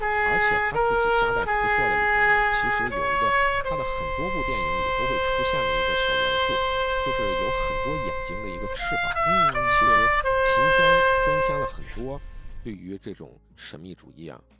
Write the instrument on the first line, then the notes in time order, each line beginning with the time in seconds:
oboe
0.00 G#4
0.74 A#4
1.46 G#4
2.90 C#5
3.64 C5
8.78 F5
9.15 E5
9.54 D5
10.23 C5